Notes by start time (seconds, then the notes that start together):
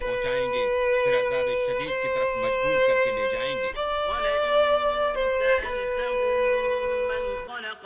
0.00 B4
1.86 C5
3.75 D5
5.15 C5
5.63 B4